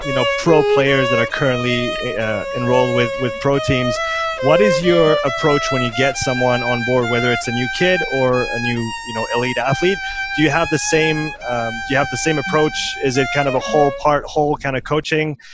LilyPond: \new Staff \with { instrumentName = "violin" } { \time 4/4 \tempo 4 = 137 cis''4 gis'4 cis''4 dis''4~ | dis''4 cis''2. | dis''4 e''4 c''4 d''4 | e''4. f''8 g''2 |
f''4 g''2 gis''4 | ais''2 g''2 | gis''2 g''2~ | g''2 f''8. dis''16 cis''4 | }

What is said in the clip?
you know pro players that are currently uh, enrolled with with pro teams what is your approach when you get someone on board whether it's a new kid or a new you know elite athlete? Do you have the same um, do you have the same approach? Is it kind of a whole part whole kind of coaching